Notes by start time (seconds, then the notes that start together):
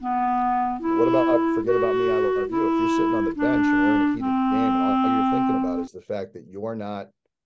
0.00 B3
0.80 E4
1.64 F#4
2.48 E4
3.35 D4
4.17 C4